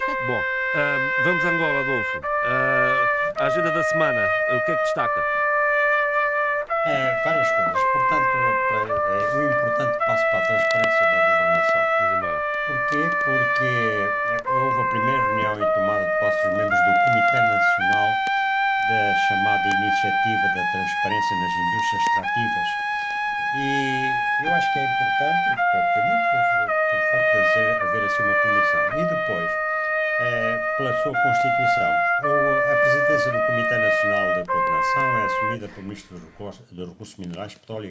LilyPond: \new Staff \with { instrumentName = "trumpet" } { \time 4/4 \tempo 4 = 54 c''2 d''4 dis''4~ | dis''8 d''4. e''4 c''4 | d''4 e''2 d''4~ | d''4 c''4 dis''4 f''4 |
g''2~ g''8 gis''8 ais''4 | gis''2 g''4 f''4 | dis''4 d''4 dis''2 | f''4 d''4 dis''4 c''4 | }